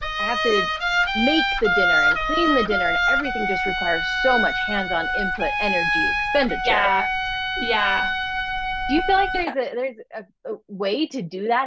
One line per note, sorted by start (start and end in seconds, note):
0.01 0.80 D#5
0.80 1.06 F5
1.06 1.60 G5
1.64 2.14 F5
2.14 2.69 D#5
2.69 3.23 F5
3.24 5.39 F#5
5.39 6.47 G#5
6.48 9.44 F#5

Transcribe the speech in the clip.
i have to make the dinner and clean the dinner and everything just requires so much hands-on input energy expenditure. Yeah. Yeah do you feel like there's a there's a, a, way to do that?